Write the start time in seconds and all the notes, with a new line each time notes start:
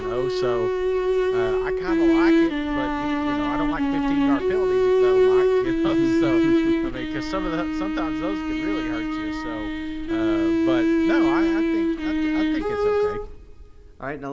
0.00 F#4
1.87 E4
2.49 D4
3.76 C#4
4.39 F#4
5.64 E4
6.94 D#4
10.08 E4
11.98 D#4
12.60 G#4